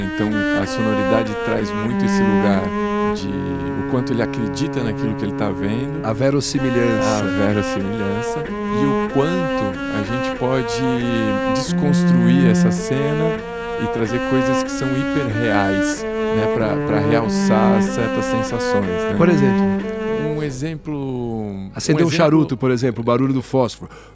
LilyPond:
\new Staff \with { instrumentName = "cello" } { \time 4/4 \tempo 4 = 94 dis'8 d'8 c'4 ais8 gis8 g4 | gis4 cis2.~ | cis2~ cis16 c'4 cis'8 c'16~ | c'16 ais4 gis4 c'4 cis'8 c'16~ |
c'16 ais4 c'4 f4.~ f16 | a4 ais4 c'4 cis'4 | d'4 a4 d4 g4 | c'4 b8 a8 g4 a4 | }